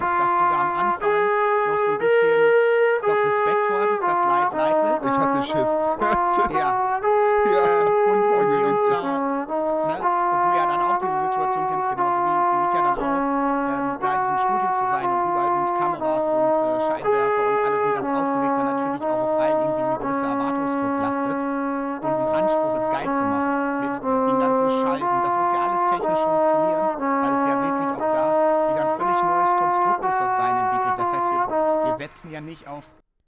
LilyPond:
\new Staff \with { instrumentName = "trombone" } { \time 4/4 \tempo 4 = 60 f'4 gis'4 ais'4 gis'4 | f'8 dis'8 cis'8 dis'8 f'8 fis'8 gis'4~ | gis'4 cis'8 dis'8 f'4 fis'4 | f'4 cis'4 fis'4 f'4 |
dis'4 gis'4 cis'4 dis'4 | cis'2 dis'4 cis'4 | c'4 f'4 dis'4 cis'4 | dis'4 f'4 fis'4 f'8 dis'8 | }